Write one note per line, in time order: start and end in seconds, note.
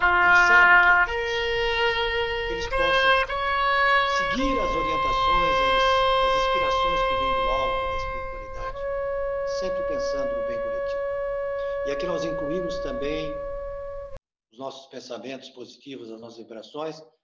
0.00 1.07 F4
1.07 2.70 A#4
2.71 3.25 C5
3.28 4.37 C#5
4.38 8.72 C5
8.72 14.17 C#5